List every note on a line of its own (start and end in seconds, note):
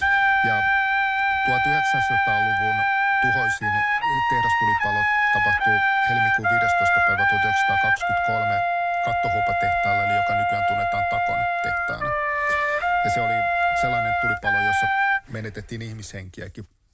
0.00 3.60 G5
3.60 4.00 G#5
4.01 4.79 A#5
4.79 5.59 G#5
5.60 6.40 G5
6.43 7.17 F5
7.17 7.97 G5
8.00 12.00 F5
12.00 12.80 D5
12.80 14.40 F5
14.43 15.23 G5